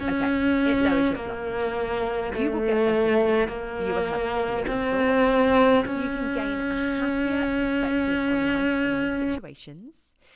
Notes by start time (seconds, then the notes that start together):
0.00 C#4
1.15 A#3
2.33 A3
3.48 A#3
4.67 C4
5.85 C#4